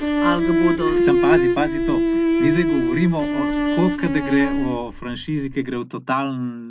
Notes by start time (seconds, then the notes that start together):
0.00 D4
0.38 E4
0.79 F4
1.57 E4
3.20 D4
3.98 C#4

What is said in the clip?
ali ga bodo. Sem pazi, pazi to. Mi zdaj govorimo o, tako, da gre o franšizi, ki gre v totalen,